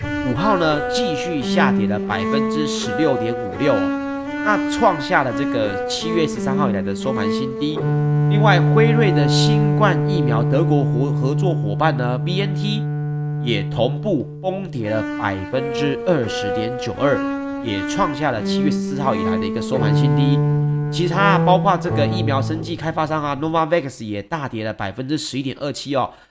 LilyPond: \new Staff \with { instrumentName = "double bass" } { \time 4/4 \tempo 4 = 85 d'8 cis'8 b4 g4 a4 | b4 cis'4 d'4. cis'8 | b8 a8 g4 a4 d4~ | d1~ |
d1~ | d4 d'4 ais4 b4 | cis'4 d'4 g4 a4 | d2 e4 a,4 | }